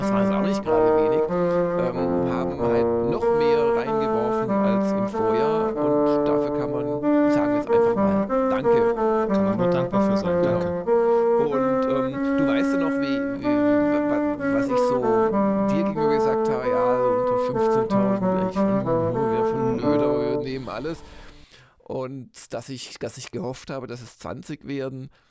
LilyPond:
\new Staff \with { instrumentName = "bassoon" } { \time 4/4 \tempo 4 = 94 g4 dis4 f4 f,4 | ais,4 ais4 a4 g4 | a4 d2 d'4 | ais8 g8 c'8 ais8 a8 g8 f8 g8 |
f4 ais4 c'4 cis'4~ | cis'4 d'4. cis'8 b8 a8 | g4 a4 b4. a8 | g8 fis8 g8 e8 a4 d4 | }